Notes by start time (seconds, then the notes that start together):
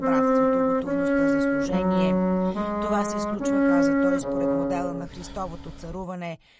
0.00 C4
0.84 C#4
1.71 F#3
2.53 G#3
3.39 C#4
4.20 C#3